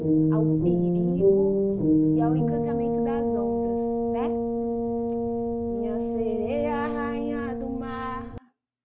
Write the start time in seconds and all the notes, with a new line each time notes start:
0.00 D#3
0.61 F3
1.18 G3
1.79 D#3
2.37 A#3